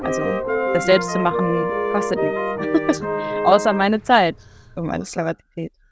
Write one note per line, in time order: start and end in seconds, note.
0.00 0.22 C4
0.00 0.45 G4
0.00 0.86 C5
0.00 0.45 D#5
0.22 0.43 A#3
0.45 0.65 A3
0.45 0.87 C4
0.45 1.06 F5
0.65 0.84 G3
0.84 1.27 F3
0.84 2.15 F4
0.84 1.09 A#4
1.06 1.29 A4
1.06 1.28 D#5
1.29 1.69 A#3
1.29 3.01 A#4
1.29 2.15 D5
1.69 2.12 G#3
2.15 2.55 G3
2.15 2.35 D#4
2.15 2.57 D#5
2.35 2.56 F4
2.55 2.98 D#3
2.55 3.02 G4
2.55 3.00 D5
2.98 3.84 G#3
2.98 3.87 D#4
2.98 3.89 G#4
2.98 3.87 C5